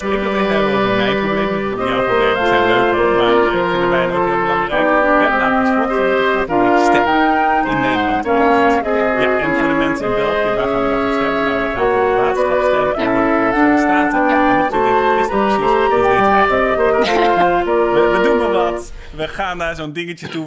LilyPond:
<<
  \new Staff \with { instrumentName = "flute" } { \time 4/4 \tempo 4 = 102 d''2. dis''4 | f''4 d''4 c''2 | d''4 dis''2 f''4 | g''4 gis''8 fis''8 f''4 dis''4 |
cis''4 dis''4 e''2 | fis''4 d''4 e''4 fis''4 | g''4 a''4 ais''4~ ais''16 g''8. | dis''4 f''4 d''2 | }
  \new Staff \with { instrumentName = "oboe" } { \time 4/4 b'2. c''4~ | c''4. ais'4. a'4 | g'2 c''4 ais'4~ | ais'4 c''4 cis''4 gis'4~ |
gis'4 c''4 cis''2~ | cis''4 b'4 a'2 | d''4 c''4 b'8 c''8 d''4~ | d''8 c''16 ais'16 c''4 ais'2 | }
  \new Staff \with { instrumentName = "clarinet" } { \time 4/4 g'1 | f'1 | dis'8 d'8 c'4 g'4 f'4 | dis'2 cis'4 gis'8 fis'8 |
e'4 gis'2. | fis'2 e'4 d'4~ | d'4 fis'4 g'2~ | g'4 f'2. | }
  \new Staff \with { instrumentName = "bassoon" } { \time 4/4 g2. c'8 ais8 | a4 ais4 f2 | b4 c'2 d'4 | dis'4 gis4 ais4 c'4 |
cis'4 gis4 cis'2 | ais4 b4 cis'4 d'4 | b4 a4 g8 a8 ais8 g8 | c'8 ais8 a8 f8 ais2 | }
>>